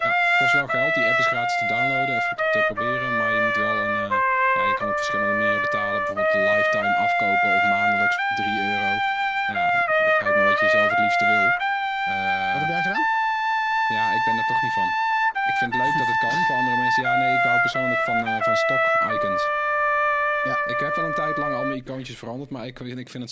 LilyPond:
\new Staff \with { instrumentName = "trumpet" } { \time 4/4 \tempo 4 = 88 f''4 e''4 f''4. dis''8 | d''2 c''4 d''4~ | d''4 dis''4 f''2 | g''2 f''8 dis''8 d''8 dis''8 |
f''4 g''2 a''4~ | a''2~ a''8 g''8 a''4~ | a''4 f''4 e''8 f''16 g''16 e''4 | d''1 | }